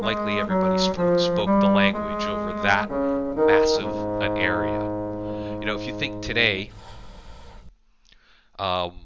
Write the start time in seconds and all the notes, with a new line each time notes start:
0.00 G#3
0.48 F#3
0.96 F3
1.45 G3
1.92 G#3
2.88 C#3
3.35 D#3
3.80 G#2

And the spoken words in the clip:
likely everybody sp- spoke the language over that massive an area. You know, if you think today, um,